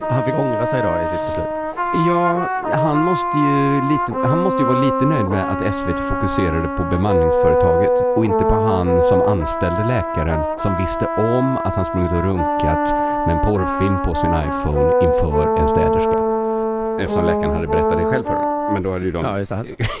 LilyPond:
\new Staff \with { instrumentName = "trombone" } { \time 4/4 \tempo 4 = 102 dis'2. f'4 | fis'8 dis'8 f'2 c'4~ | c'4 cis'2. | b2 a4 b4 |
e'4. dis'8 e'2~ | e'4 d'2 cis'4 | d'8 cis'8 b4 a2~ | a4 gis4 a4 d'4 | }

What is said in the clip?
han fick ångra sig då i sitt beslut. Ja, han måste, ju lite, han måste ju vara lite nöjd med att SVT fokuserade på bemanningsföretaget och inte på han som anställde läkaren som visste om att han sprungit och runkat med en porrfilm på sin iPhone inför en städerska. Eftersom läkaren hade berättat det själv för honom. Men då hade ju de Ja, det.